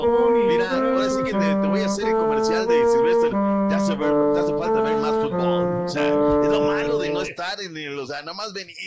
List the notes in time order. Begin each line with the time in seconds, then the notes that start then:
0.00 A#3
0.68 C4
1.31 G3
2.00 A3
2.65 A#3
3.30 G3
3.98 D3
4.62 A3
5.30 F3
5.93 D3